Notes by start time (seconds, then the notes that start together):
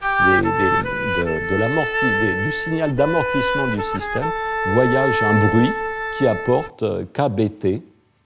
0.01 G4
0.43 A4
0.84 B4
1.24 A4
2.97 B4
3.77 A4
3.99 G#4
4.20 A4